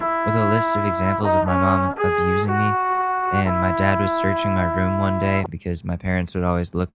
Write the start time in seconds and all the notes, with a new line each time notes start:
0.00 E4
1.24 D#4
1.46 C#4
1.97 G#4
2.47 F#4
3.46 E4